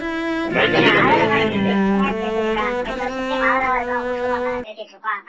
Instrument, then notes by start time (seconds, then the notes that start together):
cello
0.00 E4
0.51 F4
1.05 A3
1.52 G3
2.09 A3
2.58 B3
2.88 C4
2.98 B3
3.08 C4
3.64 B3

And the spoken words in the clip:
நான் கேட்கிற விஷயம் இல்ல. ஏன் பேசியிருக்கான் எந்த விஷயத்தையும் ஆதரவா இருக்கான் வீட்டுக்கு வந்தாங்க பேசிட்டு இருப்பான்?